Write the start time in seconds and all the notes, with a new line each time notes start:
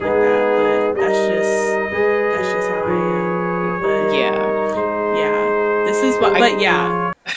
0.00 G#3 B3 D#4 G#4
0.94 G3 D#4 A#4 D#5
1.91 G#3 G#4 B4
2.36 F#3
2.86 F3 C#5
3.79 G3 D#4 A#4
4.73 G#3 G#4 C5
6.20 G3
6.65 F3 F4 C#5